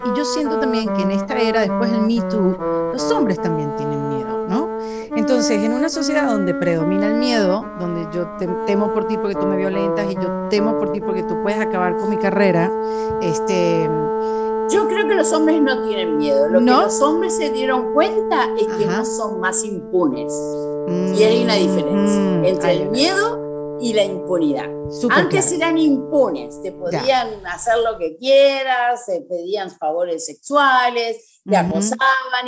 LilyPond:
\new Staff \with { instrumentName = "bassoon" } { \time 4/4 \tempo 4 = 71 b8 a8 g8 a8 g8 fis8 e8 d8 | a2 d'4 cis'4 | d'4 gis4 a4 d8 e8 | fis8 d8 a2.~ |
a1~ | a2.~ a8. d16~ | d1~ | d1 | }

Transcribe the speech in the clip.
Y yo siento también que en esta era, después del Me Too, los hombres también tienen miedo, ¿no? Entonces, en una sociedad donde predomina el miedo, donde yo temo por ti porque tú me violentas y yo temo por ti porque tú puedes acabar con mi carrera, este... Yo creo que los hombres no tienen miedo. Lo que los hombres se dieron cuenta es que no son más impunes. y hay una diferencia entre el miedo y la impunidad. Antes eran impunes, te podían hacer lo que quieras, te pedían favores sexuales, te acosaban